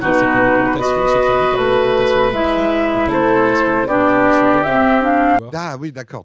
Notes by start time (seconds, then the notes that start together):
0.00 B2 D#4 F#4 B4
0.76 B3 F#4 B4 D#5
1.55 A3 B4
2.32 G#3 E4 E5
3.08 A3 A4 C5
3.85 B3 D4 G4 D5
4.63 C4 E5
5.00 D4 F5